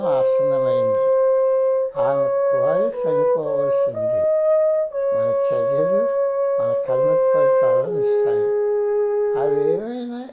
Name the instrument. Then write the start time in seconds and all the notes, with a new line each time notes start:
horn
0.00 C5
1.94 C#5
2.92 B4
3.42 C#5
3.93 D#5
4.91 C#5
6.86 C5
7.84 G#4